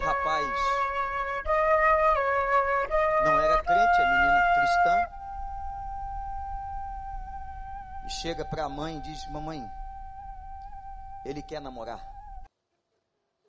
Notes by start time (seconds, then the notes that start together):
0.00 C#5
1.45 D#5
2.15 C#5
2.89 D#5
3.66 F5
5.05 G5